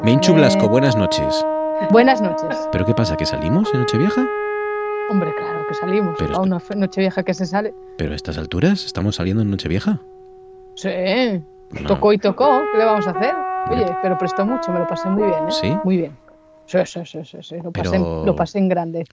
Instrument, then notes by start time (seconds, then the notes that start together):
trombone
0.00 D#4
3.64 G#4
6.39 F#4
12.41 G#4
13.13 F#4
14.48 E4
15.19 D#4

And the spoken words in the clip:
Menchu Blasco, buenas noches. Buenas noches. ¿Pero qué pasa? ¿Que salimos en Nochevieja? Hombre, claro que salimos. Pero a una fe- noche vieja que se sale. ¿Pero a estas alturas estamos saliendo en Nochevieja? Sí, No. tocó y tocó. ¿Qué le vamos a hacer? Hombre. Oye, pero prestó mucho, me lo pasé muy bien, ¿eh? ¿Sí? Muy bien. Sí, sí, sí, sí, sí, Lo, pasé, Pero- lo pasé en grande.